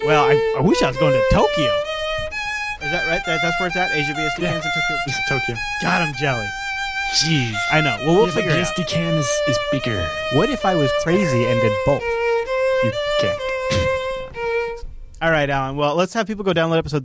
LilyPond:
\new Staff \with { instrumentName = "violin" } { \time 4/4 \tempo 4 = 130 a'4. b'8 c''4 d''4 | dis''4 gis''4 g''4 f''4 | g''4 f''8 dis''8 f''4 g''4 | gis''4~ gis''16 g''2~ g''8.~ |
g''16 f''4 dis''2 d''8.~ | d''4~ d''16 dis''4.~ dis''16 d''4 | c''2 ais'4 c''4 | d''4 c''2 ais'4 | }